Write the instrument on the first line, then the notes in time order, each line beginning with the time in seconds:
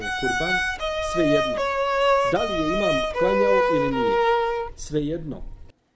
violin
0.00 F#5
0.79 D#5
1.57 C#5
2.35 D#5
3.13 B4
3.91 A#4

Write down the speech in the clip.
je kurban, svejedno. Da li je imam klanjao ili nije? Svejedno.